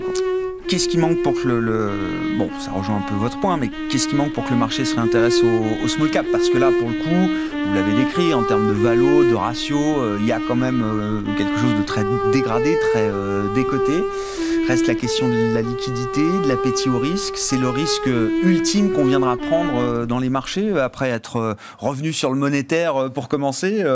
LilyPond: \new Staff \with { instrumentName = "viola" } { \time 4/4 \tempo 4 = 96 fis'4 f'2 dis'4 | cis'2 dis'4 cis'8 dis'8 | f'4 dis'4 f'4 dis'4 | d'4 g'4 f'4 dis'4~ |
dis'2 d'4 g'4 | a'4 g'2 e'4 | a'4 g'2. | gis'4 e'4 fis'4 d'4 | }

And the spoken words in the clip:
Quoi. Qu'est-ce qui manque pour que le, Bon, ça rejoint un peu votre point, mais qu'est-ce qui manque pour que le marché se réintéresse au, small cap? Parce que là, pour le coup, vous l'avez décrit, en termes de valo, de ratio, euh, il y a quand même euh, quelque chose de très dégradé, très euh, décoté. Reste la question de la liquidité, de l'appétit au risque. C'est le risque ultime qu'on viendra prendre dans les marchés, après être revenu sur le monétaire pour commencer,